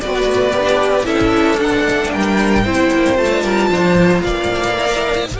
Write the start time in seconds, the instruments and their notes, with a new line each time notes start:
0.00 cello B3, viola F#4, violin B4 D5
0.51 viola G4
1.04 cello C#4, viola E4, violin A4 E5
1.57 viola D4, cello D4, violin F#5
2.13 cello G3, violin A#4 G5
2.64 cello C4, viola E4, violin C5
2.92 cello A#3
3.15 cello A3, viola F4, violin A5
3.43 cello G3, violin A#4
3.69 cello F3, violin C5
4.21 cello A#3, violin D5 F5
4.74 viola A#4